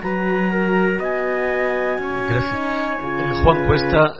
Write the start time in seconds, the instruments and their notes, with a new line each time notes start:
0.00 cello F#3, horn F#4, trumpet B4, clarinet A#5
0.51 trumpet A#4
0.99 cello B3, trumpet D#5, clarinet G#5
1.98 cello C#4, trumpet C#5
2.49 horn D#4
3.01 cello C#3, horn F4
3.51 trumpet B4